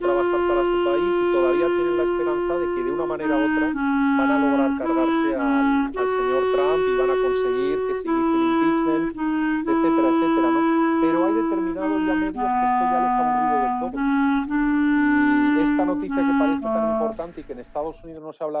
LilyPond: \new Staff \with { instrumentName = "clarinet" } { \time 4/4 \tempo 4 = 112 f'1~ | f'2 dis'4 cis'4~ | cis'4 e'4 cis'4 fis'4~ | fis'2. e'4~ |
e'4 dis'4 e'2~ | e'2 dis'4 b4~ | b2 cis'4 d'4~ | d'2 cis'4 a4 | }